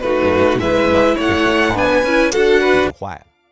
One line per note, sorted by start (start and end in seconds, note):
0.00 0.57 A3
0.00 0.61 D#4
0.00 0.61 F#4
0.00 0.58 B4
0.57 1.15 G#3
0.57 1.74 E4
0.57 1.15 B4
0.57 1.17 E5
1.15 1.74 A3
1.15 1.72 C#5
1.15 1.77 F#5
1.74 2.03 B3
1.74 2.03 D4
1.74 2.32 B4
1.74 2.31 G#5
2.03 2.32 C#4
2.03 2.31 E4
2.31 2.90 D4
2.31 2.89 F#4
2.31 2.60 A4
2.31 2.89 F#5
2.60 2.89 B4